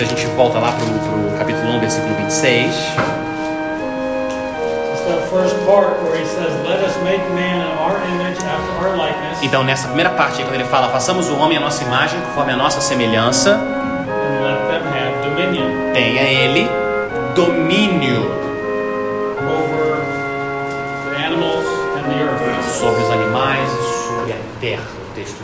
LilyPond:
<<
  \new Staff \with { instrumentName = "trumpet" } { \time 4/4 \tempo 4 = 79 fis''2 g''2~ | g''4 gis''4 g''4 gis''4~ | gis''2. ais''4~ | ais''4 fis''2~ fis''8 gis''8~ |
gis''4. fis''4 gis''8 fis''8 f''8~ | f''8 dis''4 f''4 fis''4 f''8 | dis''4. f''2~ f''8 | ais'4 dis''4 f''8. dis''16 cis''4 | }
  \new Staff \with { instrumentName = "horn" } { \time 4/4 ais'1~ | ais'4 c''4 cis''4 c''4~ | c''4 cis''2.~ | cis''4 dis''2.~ |
dis''8 cis''2 c''4 gis'8~ | gis'4. c''4 cis''4 gis'8~ | gis'1 | g'4 a'8 ais'8 c''4 ais'4 | }
  \new Staff \with { instrumentName = "trombone" } { \time 4/4 dis'1~ | dis'1~ | dis'4 f'2 fis'4~ | fis'1~ |
fis'8 f'4 dis'8 cis'8 dis'4 cis'8~ | cis'8 dis'4 gis'4 cis'4.~ | cis'8 c'4 cis'2~ cis'8 | dis'8 f'8 fis'4 f'2 | }
  \new Staff \with { instrumentName = "tuba" } { \time 4/4 dis1 | dis'4 c'4 ais4 gis4~ | gis4 cis'2 fis4~ | fis4 b2.~ |
b16 c'16 cis'4 c'4 gis4 cis'8~ | cis'8 c'4 ais8 gis8 ais8 c'8 cis'8~ | cis'8 gis4 cis2~ cis8 | cis'4 c'8 ais8 a4 ais4 | }
>>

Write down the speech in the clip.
a gente volta lá para o capítulo 1, versículo 26. Então, nessa primeira parte, quando ele fala, façamos o homem à nossa imagem, conforme a nossa semelhança, and let them have dominion. tenha ele domínio over the animals and the earth. sobre os animais e sobre a terra, o texto